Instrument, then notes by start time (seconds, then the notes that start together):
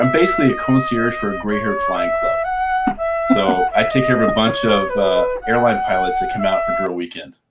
flute
0.00 E5
0.48 D#5
1.50 C#5
1.96 E5
2.44 F#5
2.97 E5
3.45 F#5
3.71 E5
3.90 D#5
4.42 C#5
4.89 B4
5.41 F#5
6.38 E5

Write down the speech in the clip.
I'm basically a concierge for a gray haired flying club. So I take care of a bunch of uh, airline pilots that come out for drill weekend.